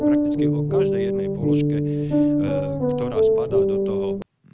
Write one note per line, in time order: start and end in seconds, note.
0.00 0.35 D4
0.35 0.69 D3
0.70 1.40 G3
1.42 2.10 D3
2.10 2.45 D4
2.46 2.80 C#4
2.80 3.14 B3
3.14 3.49 A3
3.50 4.20 G3